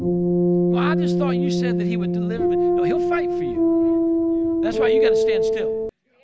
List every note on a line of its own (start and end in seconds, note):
0.00 2.35 F3
2.38 3.53 F4
3.53 4.71 E4
4.72 5.89 A3